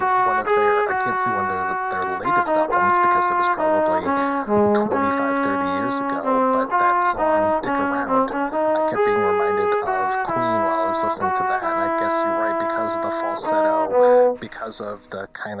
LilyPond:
\new Staff \with { instrumentName = "trombone" } { \time 4/4 \tempo 4 = 134 fis'4 gis'4 fis'2~ | fis'4 f'8 dis'8 f'2 | dis'4 cis'4 gis4 cis'4~ | cis'2 c'4 f'4 |
dis'4 cis'4 c'8 cis'8 dis'4 | gis'2 fis'4 e'4~ | e'4 fis'4 e'2~ | e'2 dis'4 b4 | }